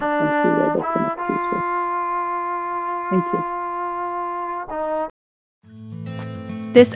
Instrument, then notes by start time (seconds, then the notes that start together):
trombone
0.00 D4
0.82 E4
1.18 F4
4.70 D#4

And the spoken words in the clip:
and see where they connect you to. Thank you. This